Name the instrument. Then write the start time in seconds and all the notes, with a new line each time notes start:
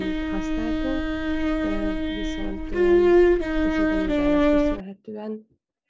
viola
0.00 D#4
2.73 F4
3.40 D#4
4.08 D4